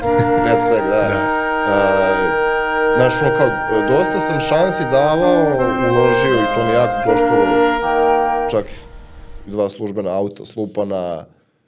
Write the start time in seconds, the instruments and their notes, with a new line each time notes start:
0.00 bassoon A#3, clarinet D4, oboe A#4, flute F5
0.75 clarinet D#4, bassoon D#4, flute G5
2.28 bassoon D#3
3.70 bassoon D#4
5.20 bassoon D4
5.56 bassoon C4, oboe C5
5.94 bassoon A#3
6.28 bassoon G#3
6.34 flute F5
7.05 bassoon A#3, clarinet D4, oboe A#4
7.79 bassoon D#3, clarinet A#3, flute G5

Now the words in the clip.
Red flag, da. Da. A, znaš, ono kao, dosta sam šansi davao, uložio i to mi jako koštalo čak i dva službena auta, slupana.